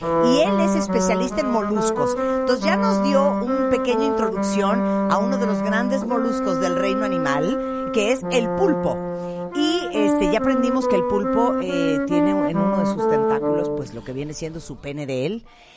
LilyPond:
\new Staff \with { instrumentName = "bassoon" } { \time 4/4 \tempo 4 = 139 e4 g4 fis4 gis4 | a8 b8 c'4 g2 | c'4 a4 g2~ | g2 c'2~ |
c'2. f4~ | f2 f'4 d'4 | c'4 b4 c'4 cis'4 | d'4 g4 a4 d4 | }